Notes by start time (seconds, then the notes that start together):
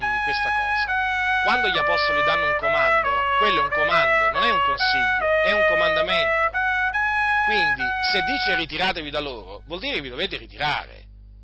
0.00 G#5
0.87 F#5
1.74 D5
2.62 E5
3.03 C#5
3.70 D5
3.89 E5
4.33 C#5
4.79 F#5
5.21 D#5
6.08 E5
6.53 F#5
6.92 G#5
7.78 F#5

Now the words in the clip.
questa cosa quando gli apostoli danno un comando, quello è un comando, non è un consiglio, è un comandamento. Quindi, se dice ritiratevi da loro, vuol dire che vi dovete ritirare.